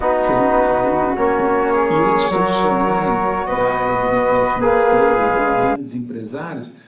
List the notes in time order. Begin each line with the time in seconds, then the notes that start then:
0.00 B3 D#4 F#4 B4
1.16 A#3 C#4 C#5
1.72 G#4
2.29 F#3 F#4 A#4
3.46 B3 B4 D#5
4.60 A#3 G#4 F5
5.19 G#3